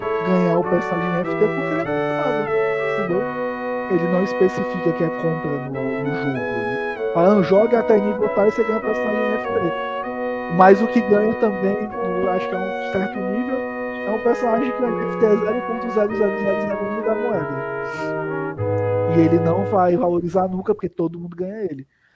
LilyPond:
<<
  \new Staff \with { instrumentName = "trumpet" } { \time 4/4 \tempo 4 = 97 cis''4 d''4 e''4 fis''4 | e''4 dis''2.~ | dis''4~ dis''16 e''8 fis''8 gis''4 fis''8.~ | fis''4~ fis''16 e''4 dis''4 cis''8.~ |
cis''16 dis''2. cis''8.~ | cis''16 fis''4 dis''2~ dis''8. | cis''2 dis''4 cis''8 b'8 | ais'2 gis'2 | }
  \new Staff \with { instrumentName = "horn" } { \time 4/4 a'2 b'8 cis''8 d''4 | cis''4 b'2.~ | b'4~ b'16 a'4 gis'4 cis''8.~ | cis''16 b'4. ais'8 b'4 cis''8.~ |
cis''16 b'2. cis''8.~ | cis''4~ cis''16 b'2~ b'8.~ | b'2 ais'4 gis'4~ | gis'4 g'4 dis'2 | }
  \new Staff \with { instrumentName = "trombone" } { \time 4/4 e'4 fis'4 g'4 a'4~ | a'8 g'8 fis'2.~ | fis'4~ fis'16 e'2~ e'8.~ | e'16 dis'4 e'4 fis'4.~ fis'16~ |
fis'1~ | fis'2. gis'4~ | gis'4 fis'4 dis'2 | e'4 dis'8 cis'8 b2 | }
  \new Staff \with { instrumentName = "tuba" } { \time 4/4 a4 fis4 e4 d4 | a4 b2.~ | b4~ b16 c'4 b4 a8.~ | a16 b4 cis'4 b4 ais8.~ |
ais16 b2. ais8.~ | ais4~ ais16 b4.~ b16 gis4 | f4 fis4 g4 gis4 | cis4 dis4 gis,2 | }
>>